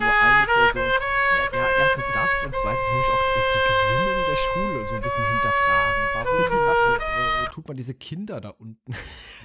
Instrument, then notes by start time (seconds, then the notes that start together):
oboe
0.00 G#4
0.47 A#4
0.75 C5
1.00 C#5
1.52 C5
1.97 C#5
2.52 C5
5.01 C#5
6.24 B4
6.49 A#4
6.99 D#5